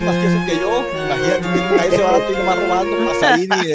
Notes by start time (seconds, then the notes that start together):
0.00 F3 F4 C5 G#5
0.46 A#3 C#5
0.92 D#3 F#4 F#5
1.17 C5
1.38 F3 G#4 C#5 F5
1.63 F#3
1.87 G#3 C5 D#5
2.32 A3 F4 F5
2.79 A#3 A#4 C#5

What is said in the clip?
más tieso que yo, imagínate, tienen a ese vato y nomás robando, Pasarini,